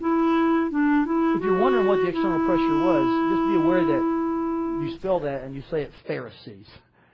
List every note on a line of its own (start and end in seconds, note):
0.00 0.70 E4
0.70 1.05 D4
1.05 1.39 E4
1.39 2.10 F#4
2.11 4.97 E4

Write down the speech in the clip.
if you're wondering what the external pressure was, just be aware that you spell that and you say it Pharisees.